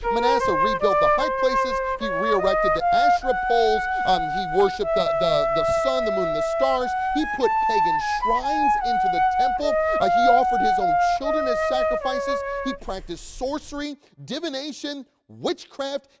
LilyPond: \new Staff \with { instrumentName = "flute" } { \time 4/4 \tempo 4 = 150 ais'4 c''4 d''4 c''4~ | c''4 cis''4 dis''4 f''4 | fis''1 | e''1~ |
e''4 fis''4 gis''8 a''4. | gis''8 b''8 gis''4 fis''2 | dis''4 f''4 fis''4 f''4 | dis''2 cis''2 | }